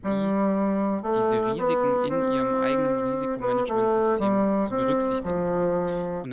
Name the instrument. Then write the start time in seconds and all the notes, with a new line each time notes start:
bassoon
0.03 G3
1.02 A3
1.58 B3
2.08 C4
3.40 B3
3.68 A3
4.18 G3
4.69 C4
5.23 F3